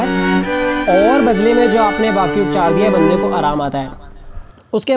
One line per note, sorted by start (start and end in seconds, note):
0.00 0.43 F#3
0.00 0.44 C#4
0.00 0.43 A#4
0.00 0.43 F#5
0.43 0.86 B3
0.43 0.88 D4
0.43 0.87 B4
0.43 1.30 G5
0.86 1.30 C#4
0.86 1.32 E4
0.86 2.61 A4
1.32 3.49 D4
1.32 2.19 D4
1.32 2.60 F#5
2.20 2.64 D3
2.60 3.51 G3
2.60 3.48 G4
2.60 3.47 B4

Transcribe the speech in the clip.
है। और बदले में जो आपने बाकी उपचार दिया बंदे को आराम आता है। उसके